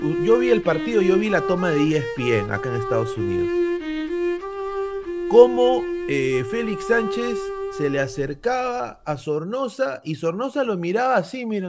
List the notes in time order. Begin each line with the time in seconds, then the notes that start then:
0.00 F4
0.64 D#4
0.92 F4
1.27 G4
1.58 G#4
1.89 A#4
2.18 G#4
2.53 G4
3.18 F4
3.80 D#4
4.08 F4
4.40 G4
5.05 F4
6.30 G4